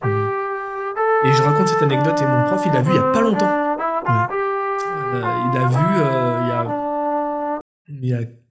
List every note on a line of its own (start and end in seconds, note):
0.02 0.95 G4
0.95 1.90 A4
1.90 2.84 D4
2.84 3.32 C4
3.32 3.78 D4
3.78 4.02 E4
4.05 4.29 F4
4.30 5.23 G4
5.23 5.71 F4
5.74 6.66 E4
6.66 7.61 D4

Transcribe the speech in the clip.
Hmm. Et je raconte cette anecdote et mon prof, il l'a vu il y a pas longtemps. Ouais. Euh, il l'a vu euh, il, y a, il y a